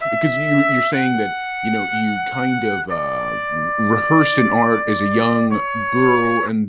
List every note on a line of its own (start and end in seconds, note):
0.00 0.92 E5
0.92 2.86 F#5
2.89 5.50 D5
5.50 6.47 C#5